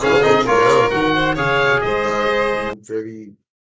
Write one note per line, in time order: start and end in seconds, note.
0.00 0.20 C#4
0.00 0.22 C#4
0.00 0.44 G#4
0.00 0.22 F5
0.21 0.45 C4
0.21 0.43 D#4
0.21 0.45 D#5
0.44 0.92 A#3
0.44 0.91 F4
0.44 1.13 A#4
0.44 0.90 C#5
0.90 1.37 D#3
0.90 1.36 F#4
0.90 1.35 F#5
1.14 1.34 C5
1.34 1.83 C#3
1.34 2.73 G#4
1.34 1.80 C#5
1.34 1.80 F5
1.80 2.73 G#3
1.80 2.73 C5
1.80 2.72 D#5